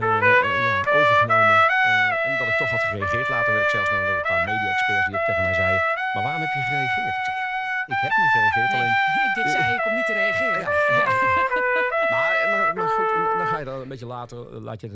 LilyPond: \new Staff \with { instrumentName = "trumpet" } { \time 4/4 \tempo 4 = 141 a'8 b'8 cis''4 d''4 e''4 | fis''4 e''2 d''4~ | d''2 e''8 fis''4. | e''2 fis''2~ |
fis''2~ fis''8 g''8 a''4 | g''2 fis''4 e''4~ | e''4 d''4 c''4 b'4 | e''2 a'2 | }